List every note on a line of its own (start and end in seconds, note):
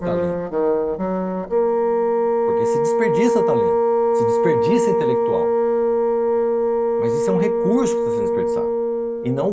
0.00 0.50 F3
0.50 0.97 D#3
0.97 1.47 F#3
1.49 9.49 A#3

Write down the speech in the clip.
talento. Porque se desperdiça talento, se desperdiça intelectual. Mas isso é um recurso que está sendo desperdiçado e não